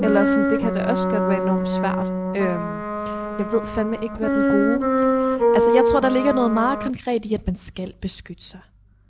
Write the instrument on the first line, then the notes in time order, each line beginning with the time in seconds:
bassoon
0.00 C#4
0.61 F#3
2.38 G#3
4.21 C#4
4.79 C4
5.38 A#3
6.00 G#3